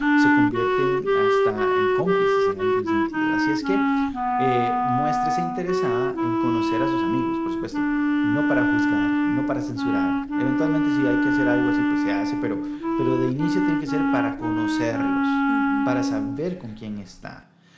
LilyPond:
\new Staff \with { instrumentName = "clarinet" } { \time 4/4 \tempo 4 = 117 d'4 fis'4 g'4 fis'4 | g'4 fis'8 e'8 dis'4 cis'4 | b2. fis'4 | e'2. d'4~ |
d'2. cis'4 | d'1~ | d'4 e'4 d'4 cis'4 | dis'4 cis'2. | }